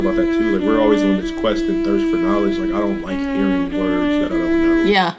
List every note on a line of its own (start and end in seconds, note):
0.00 0.59 E4
0.59 1.21 D4
1.21 3.06 E4
3.08 3.70 C#4
3.71 4.30 D4
4.30 4.92 E4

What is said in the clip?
about that too. Like we're always on this quest and thirst for knowledge. Like I don't like hearing words that I don't know. Yeah.